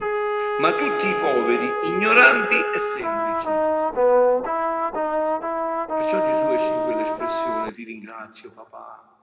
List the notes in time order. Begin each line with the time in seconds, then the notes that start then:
0.00 G#4
3.02 E4
3.45 D#4
3.95 B3
4.45 E4
4.95 D#4
5.41 E4
5.88 D#4
7.19 E4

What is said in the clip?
ma tutti i poveri, ignoranti e semplici. Perciò Gesù esce in quell'espressione, ti ringrazio papà